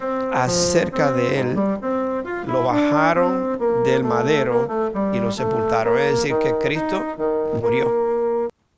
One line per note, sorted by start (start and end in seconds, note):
0.00 0.43 C4
0.45 0.90 F3
0.91 1.34 C4
1.34 1.55 G#2
1.55 1.77 G3
1.81 2.23 C4
2.23 2.46 F4
2.46 2.69 E4
2.69 3.13 D4
3.13 3.58 C4
3.58 4.02 A#3
4.02 4.46 A3
4.49 4.67 A#3
4.67 4.90 A3
4.94 5.36 G3
5.36 5.81 A3
5.82 6.27 A#3
6.28 6.72 D#3
6.73 7.17 D#4
7.17 7.61 D#3
7.61 8.50 A#3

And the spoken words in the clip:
acerca de él, lo bajaron del madero y lo sepultaron. Es decir, que Cristo murió.